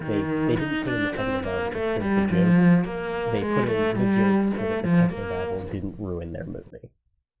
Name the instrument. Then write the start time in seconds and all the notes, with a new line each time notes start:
cello
0.00 D#3
0.58 D#4
0.85 D4
1.16 C4
1.43 A#3
1.73 A3
2.00 G3
2.30 F3
2.84 A#3
3.41 G#3
3.67 A3
3.95 G3
4.57 A3
4.83 F3
5.09 A#3